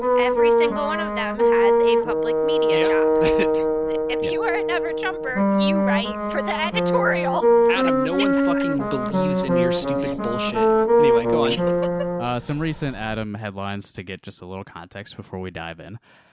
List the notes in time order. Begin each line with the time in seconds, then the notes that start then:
0.00 B3
0.34 A#3
0.69 G#3
1.37 A#3
2.04 D#3
5.34 G3
6.02 G#3
6.71 F3
7.39 A#3
7.74 C4
8.08 C#4
8.78 G#3
9.11 F#3
9.46 F3
9.80 C#3
10.17 G#3
10.53 A3
10.86 A#3
11.21 A#2
11.56 F3